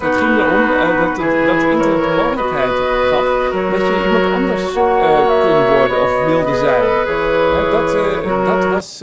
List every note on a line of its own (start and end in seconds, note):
0.00 1.15 B3
0.00 1.18 D#4
0.00 1.19 F#4
0.00 1.75 B4
1.18 2.34 E3
1.18 2.36 E4
1.18 1.78 G#4
1.78 2.37 A#4
1.78 2.36 C#5
2.34 3.52 B3
2.34 6.48 F#4
2.34 3.50 B4
2.34 3.53 D#5
3.50 4.70 F#3
3.50 4.68 A#4
3.50 4.72 C#5
4.73 5.88 A#3
4.73 6.45 C#5
4.73 5.28 F#5
5.28 5.87 E5
5.88 7.05 B3
5.88 7.06 D#5
6.45 6.77 G#4
6.45 8.21 B4
6.78 7.05 A4
7.05 8.23 E3
7.05 8.23 G#4
7.05 8.80 C#5
8.23 8.80 F#3
8.23 8.80 F#4
8.23 8.80 A#4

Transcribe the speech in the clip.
Het ging erom uh, dat, het, dat het internet de mogelijkheid gaf dat je iemand anders uh, kon worden of wilde zijn dat, uh, dat was